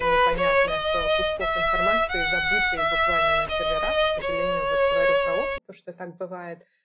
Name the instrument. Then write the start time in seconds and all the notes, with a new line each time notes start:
violin
0.00 B4
0.37 C#5
0.67 D#5
1.40 E5
2.09 F#5
2.76 E5
3.49 D#5
4.21 C#5